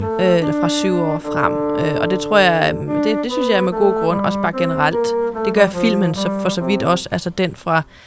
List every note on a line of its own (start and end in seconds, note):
0.00 0.39 A3
0.39 1.21 D4
1.22 2.86 D3
2.86 3.27 D4
3.28 3.69 B3
3.70 4.09 A3
4.09 4.50 G3
4.52 4.91 C4
4.91 5.32 A#3
5.33 5.54 A3
5.54 5.72 G3
5.72 6.13 F3
6.15 6.56 G3
6.58 6.99 C3